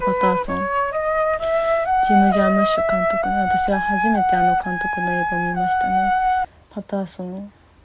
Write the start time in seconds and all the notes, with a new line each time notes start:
0.00 B4
0.47 C#5
0.92 D#5
1.38 E5
1.85 F#5
2.31 D#5
2.76 E5
3.22 F#5
3.71 G#5
4.15 F#5
4.63 G#5
5.54 F#5